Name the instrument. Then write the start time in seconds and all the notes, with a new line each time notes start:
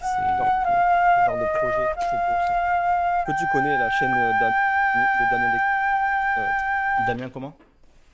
flute
0.00 F#5
0.64 F5
1.28 D#5
1.95 F5
3.24 G5